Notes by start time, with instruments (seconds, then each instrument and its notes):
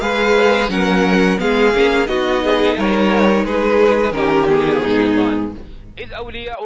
0.00 cello G#3, viola G#4, violin B4 F5
0.68 cello F#3, viola C#4, violin A#4 F#5
1.37 cello G#3, viola B3, violin G#4 F5
1.74 cello A#3, viola C#4
2.06 cello B3, viola D#4, violin F#4 D#5
2.43 violin G#4
2.77 cello G3, violin A#4 C#5
3.44 cello G#3, violin G#4 B4
4.11 cello D#3, viola C#4, violin G4 A#4
4.47 viola B3, violin G#4
4.82 cello G#2, violin D#4